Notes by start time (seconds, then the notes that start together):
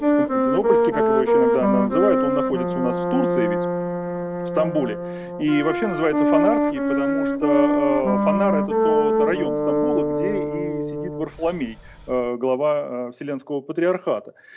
0.00 D4
0.28 C4
0.62 A#3
0.91 A3
1.25 A#3
1.60 G3
1.89 C4
2.52 F3
5.47 F4
6.10 D4
6.74 C#4
7.39 D4
8.03 G3
8.68 A3
9.31 D3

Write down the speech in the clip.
Константинопольский, как его еще иногда называют, он находится у нас в Турции ведь, в Стамбуле. И вообще называется Фонарский, потому что э, Фонар– это тот район Стамбула, где и сидит Варфоломей, э, глава э, Вселенского патриархата.